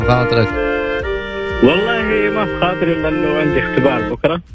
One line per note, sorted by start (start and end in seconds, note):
0.00 0.53 A#3
0.00 1.03 D4
0.00 1.02 F4
0.00 0.52 A#4
0.53 1.04 A3
0.53 1.02 C5
1.02 1.55 G3
1.02 3.09 G4
1.02 3.09 A#4
1.02 2.06 D5
1.55 2.07 F3
2.07 3.12 D#3
2.07 4.14 C5
3.10 4.14 F3
3.10 3.63 F4
3.10 4.13 A4
3.63 4.14 D#4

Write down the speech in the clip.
بخاطرك؟ والله ما في خاطري لأنه عندي اختبار بكرة